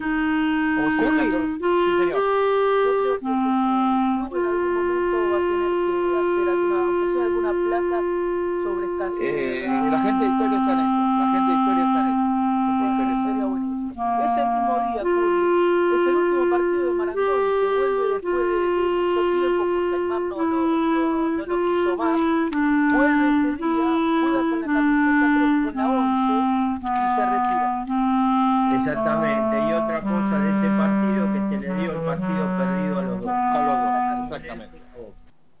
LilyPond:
\new Staff \with { instrumentName = "clarinet" } { \time 4/4 \tempo 4 = 56 dis'4. f'8 g'4 c'4 | f'1~ | f'4 c'2.~ | c'4 ais4 f'2 |
g'4 f'2 e'4 | f'8 e'8 d'4 e'4 d'4 | c'4 b4 c'4 a4 | g4. fis16 e16 fis4 b4 | }